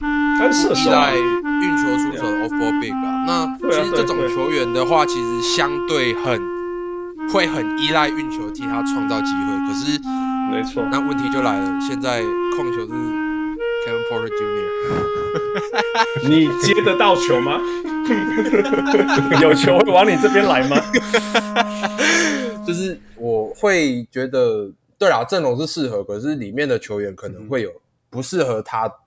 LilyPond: \new Staff \with { instrumentName = "clarinet" } { \time 4/4 \tempo 4 = 84 d'4 c'8 f'8 d'4 dis'8 d'8 | c'4 f'2.~ | f'2 dis'2 | cis'2 c'4 cis'4~ |
cis'4 f'4 dis'4 ais'4 | gis'2 ais'4 f'4~ | f'4 dis'4 cis'2 | c'4 gis2. | }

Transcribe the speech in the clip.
他是射手啊，运球出手的 Off Ball Big 啊。那其实这种球员的话，其实相对很会很依赖运球替他创造机会，可是。没错，那问题就来了，现在控球是 Kevin Porter Jr.，你接得到球吗？有球会往你这边来吗？就是我会觉得，对啊，阵容是适合，可是里面的球员可能会有不适合他